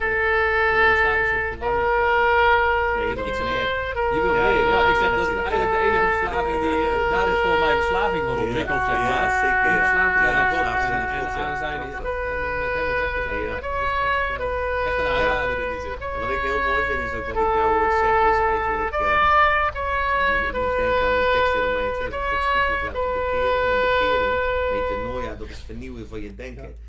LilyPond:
\new Staff \with { instrumentName = "oboe" } { \time 4/4 \tempo 4 = 76 a'2 ais'2 | c''4 ais'2 a'4 | ais'2. fis'4~ | fis'2.~ fis'16 b'8.~ |
b'4~ b'16 cis''4 b'4.~ b'16~ | b'16 cis''4.~ cis''16 a'2 | d''4 cis''4 b'2 | cis''4 b'2. | }